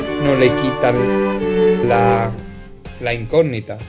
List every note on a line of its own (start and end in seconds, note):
0.00 0.95 D3
0.00 2.32 D4
0.00 0.94 F#4
0.00 0.91 D5
0.94 1.40 G3
0.94 1.40 G4
0.94 1.38 B4
1.38 1.85 F#3
1.38 1.84 A4
1.38 1.88 A4
1.85 2.31 G3
1.85 2.34 G4
1.85 2.31 B4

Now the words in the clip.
no le quitan la, la incógnita